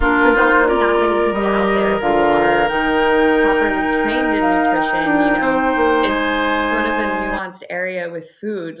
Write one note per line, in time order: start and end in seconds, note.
0.00 1.32 A#3
0.00 0.34 D4
0.00 0.67 F4
0.00 0.36 A#4
0.34 0.66 D#4
0.34 0.67 C5
0.66 1.34 F4
0.66 5.39 A#4
0.66 1.33 D5
1.32 1.99 G3
1.32 2.01 G4
1.32 2.00 D#5
2.00 2.67 D3
2.00 2.67 F4
2.00 2.68 F5
2.67 4.05 D#3
2.67 7.39 D#4
2.67 4.37 G5
4.05 5.04 D#4
4.40 4.74 F5
4.74 6.07 G5
5.04 5.38 D4
5.40 5.74 C4
5.40 7.39 C5
5.76 6.06 A#3
6.06 7.39 G#3
6.06 7.39 G#5